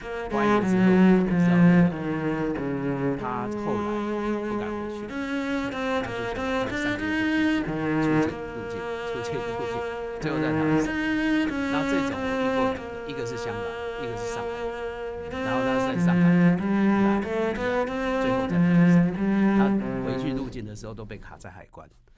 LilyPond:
\new Staff \with { instrumentName = "cello" } { \time 4/4 \tempo 4 = 94 ais8 gis8 fis4 f4 dis4 | cis4 gis2. | cis'4 c'8 ais8 c'8 d'8 dis'4 | dis4 ais2. |
dis4 dis'4 cis'4 c'4 | ais1 | c'4 f4 g4 a8 b8 | c'4 f4 g4 c4 | }